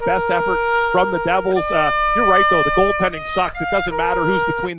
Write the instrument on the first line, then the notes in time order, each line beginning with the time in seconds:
oboe
0.00 A#4
1.55 D5
3.11 D#5
3.53 F5
3.91 A#4